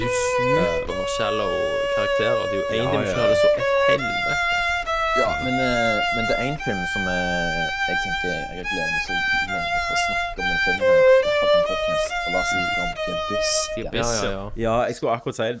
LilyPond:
\new Staff \with { instrumentName = "violin" } { \time 4/4 \tempo 4 = 139 b'2 cis''2~ | cis''2.~ cis''16 d''8.~ | d''16 cis''4 f''2 e''8.~ | e''16 f''2. g''8.~ |
g''1 | gis''4 g''4 f''2 | g''4 c''4 d''4 dis''4 | f''2 dis''2 | }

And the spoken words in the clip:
Det er jo super shallow karakterer. Det er jo Ja, endimensjonale ja. så et helvete. Ja, men, eh, men det er en film som jeg, jeg tenker jeg har gledet meg så lenge til å snakke om denne filmen her, iallfall på en podkast, og la oss snakke om The Abyss. The ja, ja. Ja, jeg skulle akkurat si det.